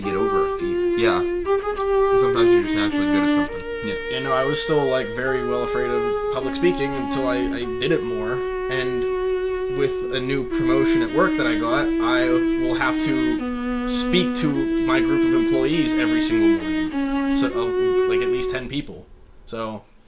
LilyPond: \new Staff \with { instrumentName = "viola" } { \time 4/4 \tempo 4 = 103 g'4 f'4. g'16 gis'16 g'4 | f'8 dis'8 d'4 ais'2~ | ais'4 gis'2 cis'4~ | cis'4 fis'2.~ |
fis'2 e'4 dis'4 | e'2 dis'4 b4~ | b4 e'2 dis'4 | e'8 dis'8 cis'4 fis'2 | }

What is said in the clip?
get over a fear. Yeah. And sometimes you're just naturally good at something. Yeah. you know, I was still like very well afraid of public speaking until I, I did it more. And with a new promotion at work that I got, I will have to speak to my group of employees every single morning. So of like at least ten people. So